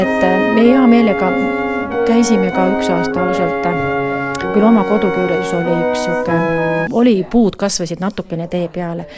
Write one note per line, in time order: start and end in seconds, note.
0.00 0.62 C4
0.00 0.63 D#4
0.00 1.89 G#4
0.00 0.63 D#5
0.63 2.51 C#4
0.63 1.24 C#4
0.63 1.89 F5
1.24 1.87 C4
1.89 2.51 A#3
1.89 2.51 A#4
1.89 3.15 F#5
2.51 3.14 C4
2.51 3.10 D#4
2.51 4.40 G#4
3.10 5.60 C#4
3.10 3.77 C#4
3.16 4.38 F5
3.77 4.40 C#3
4.38 5.63 F#3
4.38 5.65 A#4
4.38 6.25 F#5
5.63 6.25 B3
5.63 6.26 D#4
5.63 6.87 B4
6.26 6.87 E3
6.26 6.56 E4
6.26 6.87 G#5
6.56 6.87 D#4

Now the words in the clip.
et eh, me hea meelega käisime ka üks aasta ausalt, küll oma kodukülas oli üks niisugune oli, puud kasvasid natukene tee peale.